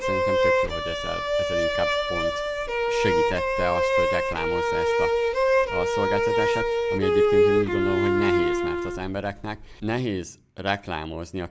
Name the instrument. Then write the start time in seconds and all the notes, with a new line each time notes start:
violin
0.00 C5
0.69 D5
2.67 A#4
3.35 C5
4.36 A#4
5.33 C5
5.66 A#4
6.99 G#4
7.67 F4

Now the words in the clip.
Szerintem tök jó, hogy ezzel, ezzel inkább pont segítette azt, hogy reklámozza ezt a a szolgáltatását, ami egyébként én úgy gondolom, hogy nehéz, mert az embereknek nehéz reklámozni a